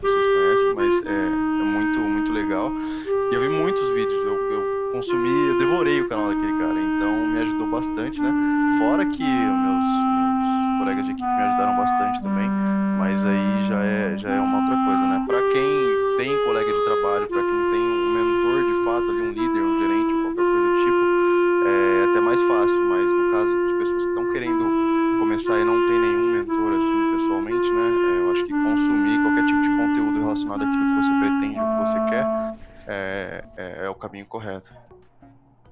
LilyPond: \new Staff \with { instrumentName = "clarinet" } { \time 4/4 \tempo 4 = 59 g'8. f'16 dis'2 g'4~ | g'4 f'4 dis'2 | d'4 c'2 b4 | g2 c'4 g'4 |
gis'4 f'2 e'4 | f'1 | e'4 f'4 e'4 f'4 | d'2 cis'4 a4 | }